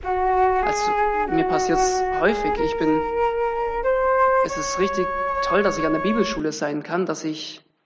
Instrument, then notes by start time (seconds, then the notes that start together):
flute
0.03 F#4
0.62 G#4
1.26 F#4
2.23 G#4
2.56 A#4
3.83 C5
4.48 C#5